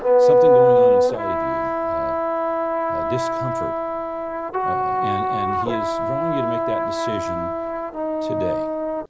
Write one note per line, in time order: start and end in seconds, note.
0.00 1.13 B3
1.13 4.53 E4
4.53 5.66 F#4
5.68 7.93 E4
7.93 9.06 D#4